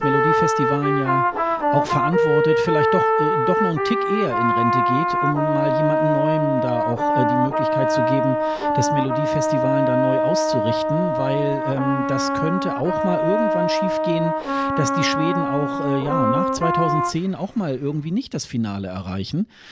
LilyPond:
\new Staff \with { instrumentName = "trombone" } { \time 4/4 \tempo 4 = 112 a'4. g'8 f'8 e'8 d'8 f'8 | ais'4 a'2 g'4 | f'2 dis'2~ | dis'4 d'4 dis'2 |
d'4 dis'2.~ | dis'2 cis'2 | dis'2. cis'4~ | cis'2 c'4 f'4 | }